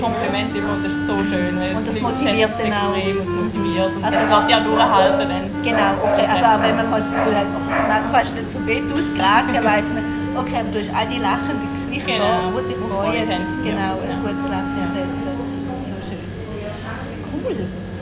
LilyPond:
\new Staff \with { instrumentName = "clarinet" } { \time 4/4 \tempo 4 = 120 ais8 c'8 d'2. | c'4 ais8 fis'8 g'8 f'8 e'4 | d'2 cis'4 d'4 | cis'1~ |
cis'4 d'2.~ | d'2 cis'2 | fis'2 dis'2 | cis'1 | }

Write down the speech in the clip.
Komplimente über und das ist so schön. Weil Und das motiviert dann auch. extrem und es motiviert. Und Also- das wird ja durchhalten dann. Genau, okay. Also auch wenn man mal das Gefühl hat, oh, man fast nicht so gut ausgeraten, weiss man, okay, aber du hast all die lachenden Gesichter, Genau, die sich freuen. Genau, Ja. ein gutes Glas Ja. zu essen. So schön. Cool.